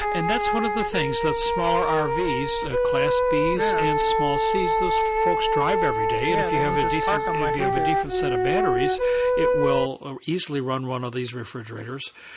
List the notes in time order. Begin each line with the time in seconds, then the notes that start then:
0.00 G#4
0.92 A#4
2.70 B4
3.57 A4
7.59 G4
8.06 F#4
8.98 B4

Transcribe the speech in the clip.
and that's one of the things that smaller RVs, uh, Class Bs Yeah. and small Cs, those folks drive every day. And Yeah, if you have a decent, if like you have a do. decent set of batteries, it will uh, easily run one of these refrigerators.